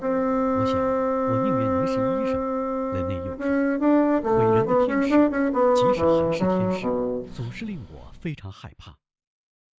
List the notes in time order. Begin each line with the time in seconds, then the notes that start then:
0.00 C4
3.38 C#4
3.79 D4
4.23 A3
4.65 B3
4.86 C#4
5.09 D4
5.30 C#4
5.53 B3
5.95 E3
6.38 F#3
6.79 B2